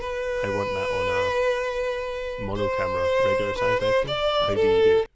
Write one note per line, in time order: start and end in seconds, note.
0.00 2.52 B4
2.55 3.56 C5
3.56 3.79 B4
3.79 4.05 C5
4.07 4.55 D5
4.55 5.06 A4